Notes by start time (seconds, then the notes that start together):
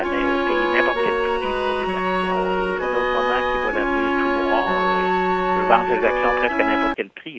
0.00 C#4 F4 C#5 G#5
0.46 B3
0.93 A#3 F#4 A#5
1.39 G#3 B4
1.86 F#3 C#5
2.34 A#4
2.78 B3 D#5 G#5
3.71 C#4 F4 C#5
4.63 F#3 F#4 A5
6.00 B3 D5 G#5
6.48 C#4 E4 E5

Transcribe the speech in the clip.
à payer n'importe quel prix pour des actions. Et il y a d'autres moments qui voient l'avenir tout noir et veut vendre des actions presque à n'importe quel prix.